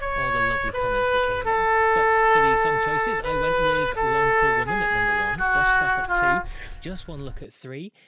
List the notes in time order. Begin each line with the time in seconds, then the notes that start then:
0.00 C#5
0.73 B4
1.44 A4
3.23 B4
3.95 A4
4.66 G#4
5.38 F#4
6.07 F4